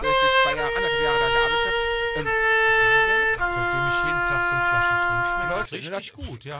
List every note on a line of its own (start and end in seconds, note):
0.03 0.56 C5
0.56 2.24 A#4
2.24 3.37 A4
3.39 5.65 F4